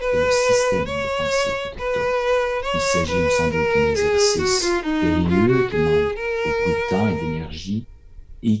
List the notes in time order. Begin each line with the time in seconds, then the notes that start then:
0.00 B4
0.85 C#5
1.78 B4
2.62 C#5
3.07 B4
3.51 A#4
3.95 G#4
4.38 F#4
4.61 F4
4.82 D#4
5.29 F4
5.48 F#4
5.71 G#4
6.15 A#4